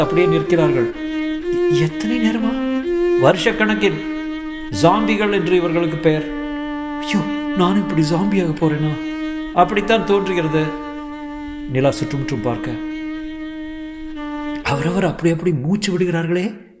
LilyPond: \new Staff \with { instrumentName = "viola" } { \time 4/4 \tempo 4 = 127 g'4 f'4 dis'4 f'4 | dis'4 c'4 f'4 dis'4~ | dis'2 d'4 dis'4~ | dis'4 d'2.~ |
d'2~ d'16 dis'4.~ dis'16~ | dis'16 d'2.~ d'8.~ | d'4 dis'2.~ | dis'2 d'4 ais4 | }